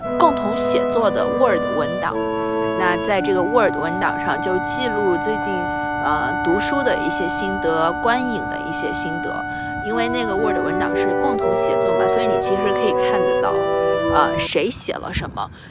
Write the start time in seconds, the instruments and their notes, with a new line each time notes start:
0.00 bassoon G#3, saxophone B3, horn B4, clarinet E5
1.02 clarinet D5
2.07 bassoon A3, saxophone E4, horn A4, clarinet C#5
3.11 bassoon D3, saxophone D4, clarinet F#5
9.86 saxophone E4
10.33 bassoon D4, saxophone F#4
10.85 saxophone G4, horn B4
11.38 bassoon A#3, horn C#5, clarinet E5
11.91 saxophone F#4
12.41 bassoon B3, horn B4, clarinet D5
12.94 clarinet C#5
13.42 bassoon E3, saxophone G4, clarinet D5
13.97 saxophone E4